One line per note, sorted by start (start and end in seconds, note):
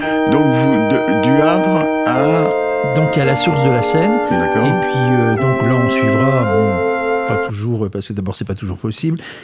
0.00 3.21 D#4
0.00 2.14 D#4
0.00 2.12 A#4
0.00 2.14 G5
2.12 3.20 A3
2.12 3.20 C5
2.12 4.28 F5
3.20 4.27 A#3
3.20 5.37 D4
3.20 3.75 A#4
3.75 4.28 G#4
4.27 5.34 B3
4.27 6.42 G4
4.27 5.37 G5
5.37 6.45 C4
5.37 7.50 C4
5.37 6.43 E5
6.43 7.50 A3
6.43 7.50 A4
6.43 7.50 F5